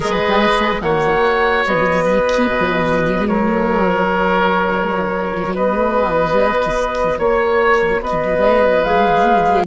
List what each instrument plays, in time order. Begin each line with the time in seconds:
0.00 bassoon G#3, clarinet G#4, oboe B4, flute D#5
0.81 bassoon A#3, clarinet F#4, oboe C#5, flute F#5
1.66 bassoon B3, flute D#5
2.04 oboe B4
2.48 bassoon B2
3.27 bassoon F#3, oboe A#4, flute C#5
5.54 bassoon B3, oboe B4, flute D#5
7.18 bassoon A#3, oboe C#5, flute C#5
8.01 bassoon B3, oboe B4, flute D#5
8.84 bassoon G#3, clarinet G#4, flute F5